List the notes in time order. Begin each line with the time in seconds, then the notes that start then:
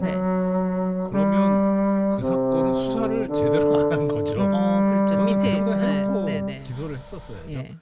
0.00 F#3
1.13 G3
2.19 C3
3.27 D3
4.36 G3